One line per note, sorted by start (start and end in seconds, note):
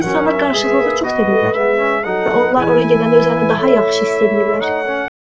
0.00 0.53 F#3
0.00 0.52 C#4
0.00 0.51 A#4
0.00 0.26 F#5
0.27 1.03 E5
0.51 0.78 G#3
0.51 1.03 G#4
0.51 2.03 B4
0.79 1.02 A#3
1.02 1.27 B3
1.02 1.54 F#4
1.02 1.53 D#5
1.30 1.54 A3
1.53 2.05 G#3
1.53 1.77 B3
1.53 2.03 E5
1.77 2.02 C#4
2.03 2.56 F#3
2.03 2.56 D#4
2.03 2.53 A4
2.03 2.54 F#5
2.53 3.57 E3
2.53 4.59 E4
2.53 2.79 G#4
2.53 3.60 G#5
2.85 3.08 A4
3.08 3.56 B4
3.56 5.08 A3
3.56 5.08 C#5
3.56 4.60 E5
4.59 4.85 D#4
4.59 5.08 F#5
4.86 5.08 C#4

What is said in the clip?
insanlar qarışıqlığı çox sevirlər və onlar ora gedəndə özlərini daha yaxşı hiss edirlər.